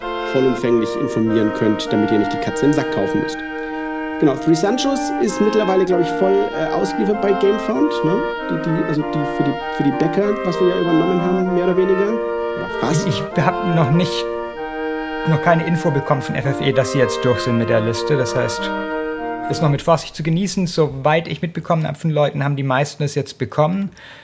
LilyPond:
<<
  \new Staff \with { instrumentName = "flute" } { \time 4/4 \tempo 4 = 97 f''4 d''4 dis''4 f''4 | g''2. f''8 g''8~ | g''8 gis''4 f''4 g''4 f''8 | dis''8 d''4 dis''4 f''4 g''8~ |
g''8 dis''4 f''4. dis''8 d''8~ | d''8 dis''4 f''4 d''4 g''8~ | g''2~ g''8 f''8 dis''4~ | dis''4 d''4 dis''4 f''4 | }
  \new Staff \with { instrumentName = "oboe" } { \time 4/4 c''4 ais'2.~ | ais'1~ | ais'8 c''4 ais'2 c''8~ | c''8 ais'4. a'8 ais'4.~ |
ais'8 c''2 ais'8 a'8 ais'8~ | ais'4. c''4 ais'4.~ | ais'2. c''4~ | c''4 ais'2. | }
  \new Staff \with { instrumentName = "clarinet" } { \time 4/4 f'2 dis'4 d'4 | dis'1 | d'8 dis'4 d'4 dis'8 d'8 c'8~ | c'8 f'4 dis'4 f'4 dis'8 |
f'8 g'4 c'4 f'4.~ | f'8 g'4 f'2 dis'8~ | dis'2~ dis'8 f'8 g'4 | f'2 dis'2 | }
  \new Staff \with { instrumentName = "bassoon" } { \time 4/4 a4 ais4 c'4 ais4 | dis2 dis'4. d'8~ | d'8 c'4 ais4 dis4 a8~ | a8 ais4 c'4 d'4 dis'8 |
d'8 c'8 ais8 a8 g8 f4 ais8~ | ais8 a8 g8 a4 ais4 dis8~ | dis4. dis'4 d'8 c'8 ais8 | gis8 f8 ais8 gis8 g8 dis8 ais,4 | }
>>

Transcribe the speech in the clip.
vollumfänglich informieren könnt, damit ihr nicht die Katze im Sack kaufen müsst. Genau, Three Sanchos ist mittlerweile, glaube ich, voll äh, ausgeliefert bei GameFound, ne? Die, die, also die für die für die Bäcker, was wir ja übernommen haben, mehr oder weniger. Oder fast. Ich, ich habe noch nicht noch keine Info bekommen von FFE, dass sie jetzt durch sind mit der Liste. Das heißt, ist noch mit Vorsicht zu genießen. Soweit ich mitbekommen habe von Leuten, haben die meisten es jetzt bekommen.